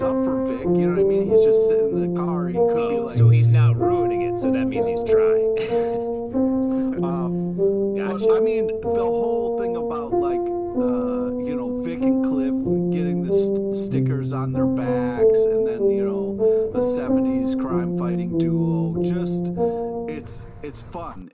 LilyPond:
\new Staff \with { instrumentName = "tuba" } { \time 4/4 \tempo 4 = 95 c'4 f8 g8 a4 f4 | ais4 ais,4 f'4 c'8 ais8 | a4 ais4 c'4 f4 | g4 a4 ais2 |
f'4 b2 c'4 | f4 g4 c4 c'8 b8 | a4 g4 a8 b8 c'4 | f4 e4 f4 ais4 | }